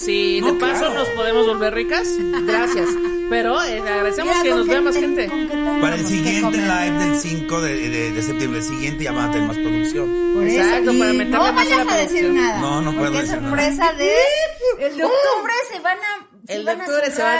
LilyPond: \new Staff \with { instrumentName = "viola" } { \time 4/4 \tempo 4 = 139 f'2 ais'4 a'8 g'8 | f'1~ | f'8. g'4 f'2~ f'16~ | f'16 dis'8 d'4 dis'2 d'16~ |
d'8. dis'2.~ dis'16~ | dis'4 d'4 dis'4 f'4~ | f'2 dis'2 | f'4 dis'2 cis'4 | }